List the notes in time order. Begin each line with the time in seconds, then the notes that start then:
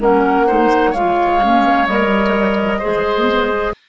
0.00 A#3 C#4 A#4 F#5
0.46 D#4 C5
0.90 G#3 F4 C#5 F5
1.41 C#4
1.86 G3 A#4 D#5
2.78 G#3 G#4 C5